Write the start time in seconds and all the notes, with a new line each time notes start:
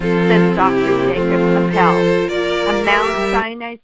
0.00 F3 C4 F4 A4
0.55 C3 E4 G4
0.83 A#3
1.12 F3 A3 C4 F4
1.71 F4 A4 C5
2.27 A#3 A#4 D5
2.83 A3 G4 E5
3.16 G3